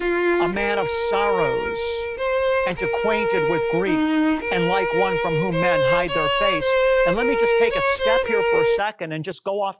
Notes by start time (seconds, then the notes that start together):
0.00 F4
0.54 A#4
2.17 C5
2.76 A#4
3.85 D#4
4.41 A#4
5.51 C5
6.08 C#5
6.60 C5
7.16 A#4
7.70 C#5
7.98 C5
8.24 A#4